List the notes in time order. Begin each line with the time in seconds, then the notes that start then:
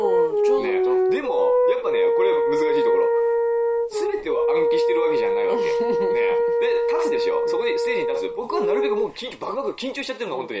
0.00 A#4
0.29 G#4
0.60 F#4
1.22 B4
1.81 A#4
3.91 G#4
4.26 A#4
8.49 G#4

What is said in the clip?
うんうん上手だねった、でも、やっぱね、これ難しいところ。すべてを暗記してるわけじゃないわけ。ね。で、立つでしょそこでステージに立つ。僕はなるべくもう緊張、バクバク緊張しちゃってるの、本当に。